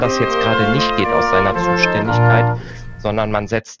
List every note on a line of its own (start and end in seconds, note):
0.00 0.26 C4
0.00 0.52 G4
0.00 1.03 C5
0.00 0.51 D#5
0.26 0.51 A#3
0.51 1.03 A3
0.51 1.80 F4
0.51 0.76 F5
0.76 1.02 D#5
1.02 1.54 A#3
1.02 1.54 A#4
1.02 1.53 D5
1.53 2.06 F3
1.53 2.05 A4
1.53 2.05 C5
1.81 2.06 D#4
2.05 2.58 A#2
2.05 2.57 D4
2.05 2.56 F4
2.05 2.56 A#4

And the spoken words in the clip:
das jetzt gerade nicht geht aus seiner Zuständigkeit, sondern man setzt